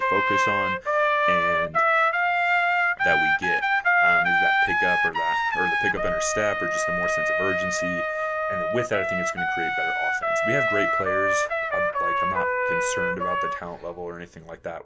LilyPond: \new Staff \with { instrumentName = "trumpet" } { \time 4/4 \tempo 4 = 141 c''2 d''2 | e''4 f''2 g''4 | gis''8 g''8 f''4 g''4 gis''4 | ais''4 gis''4 dis''2~ |
dis''1~ | dis''4 e''4 fis''2 | e''2 d''4 e''8 d''8 | cis''4 b'2 cis''4 | }